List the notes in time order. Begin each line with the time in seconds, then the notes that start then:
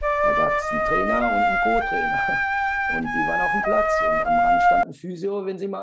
0.01 D5
0.61 D#5
1.20 F5
1.80 G5
3.04 G#5
3.63 D#5
4.24 F5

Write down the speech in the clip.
da gab es einen Trainer und einen Co-Trainer. Und die waren auf dem Platz und am Rand stand ein Physio, wenn sie mal